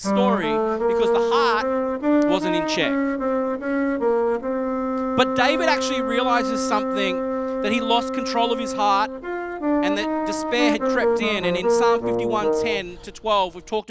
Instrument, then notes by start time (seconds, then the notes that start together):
bassoon
0.03 G3
0.41 A3
0.79 A#3
1.59 C4
2.01 D4
2.40 D#4
2.80 C#4
3.18 C4
3.59 C#4
3.99 A#3
4.41 C4
9.21 F4
9.60 D4
9.97 D#4
10.57 D4
10.79 C4
10.99 A#3
11.19 G#3
11.40 F3
11.61 A#3
11.99 A#2
12.39 D#3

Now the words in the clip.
story because the heart wasn't in check. But David actually realizes something that he lost control of his heart and that despair had crept in. And in Psalm 51 10 to 12, we've talked